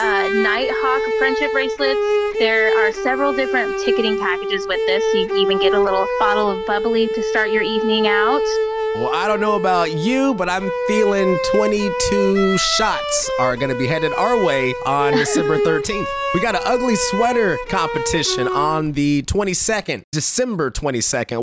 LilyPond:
\new Staff \with { instrumentName = "violin" } { \time 4/4 \tempo 4 = 102 g'4 a'2 gis'4 | a'4 g'2. | a'4 g'4 b'4 a'4~ | a'1~ |
a'2 b'4 c''4 | b'4 e''4 d''8 c''8 b'4~ | b'4. a'8 gis'4 cis''4 | b'2 ais'4 fis'4 | }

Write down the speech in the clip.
uh, Nighthawk friendship bracelets. There are several different ticketing packages with this. You even get a little bottle of bubbly to start your evening out. Well, I don't know about you, but I'm feeling 22 shots are going to be headed our way on December 13th. We got an ugly sweater competition on the 22nd, December 22nd.